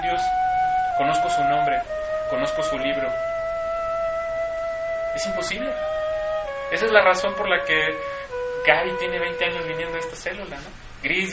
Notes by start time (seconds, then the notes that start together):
0.00 F#5
0.91 F5
1.85 D#5
2.76 E5
5.53 D#5
6.44 C#5
8.29 B4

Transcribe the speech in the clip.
Dios. Conozco su nombre, conozco su libro. Es imposible. Esa es la razón por la que Gaby tiene 20 años viniendo a esta célula, ¿no? Gris